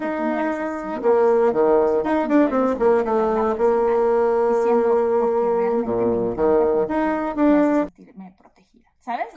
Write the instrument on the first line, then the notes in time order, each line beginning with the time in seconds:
bassoon
0.00 D#4
1.02 A#3
1.52 D#3
2.03 D#4
2.28 D4
2.50 C4
2.79 A#3
3.04 A3
3.58 A#3
5.85 A#2
6.36 D#3
6.88 D#4
7.35 D4